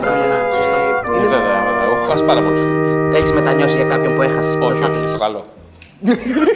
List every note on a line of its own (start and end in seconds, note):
0.00 1.03 G#3
0.00 0.51 G#4
0.00 1.04 B4
0.00 1.03 F5
0.51 1.03 F#4
1.03 2.08 A#3
1.03 2.10 F4
1.03 5.19 A#4
1.03 2.06 D5
2.10 5.19 D#3
2.10 5.19 G4
2.10 5.19 D#5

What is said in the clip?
μπράβο, δουλειά. ναι, σωστό. Ε, Ναι, είναι... βέβαια, βέβαια. Έχω χάσει πάρα πολλούς φίλους. Έχεις μετανιώσει για κάποιον που έχασες. Όχι, Δεν θα όχι, ήθελες. στο καλό.